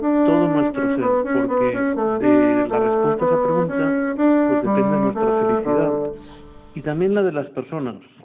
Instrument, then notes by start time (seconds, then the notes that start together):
bassoon
0.00 D4
0.73 C#4
1.00 B3
1.23 C#4
1.47 B3
1.72 C#4
1.95 A3
2.20 D4
2.69 A3
3.18 B3
3.67 C#4
4.16 D4
4.64 G3
5.14 A3
5.63 D3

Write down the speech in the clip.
todo nuestro ser, porque de la respuesta a esa pregunta, pues depende nuestra felicidad y también la de las personas